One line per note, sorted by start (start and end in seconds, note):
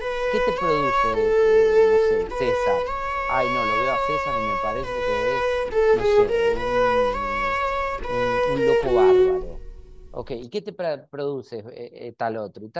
0.00 0.57 B4
0.57 1.13 C#5
1.13 2.27 A4
2.30 2.86 B4
2.86 4.83 C#5
4.83 5.69 B4
5.71 5.99 A4
5.99 6.27 G#4
6.28 6.56 A#4
6.56 7.13 B4
7.13 7.99 C#5
8.03 8.57 B4
8.57 8.84 A#4
8.84 9.42 F#4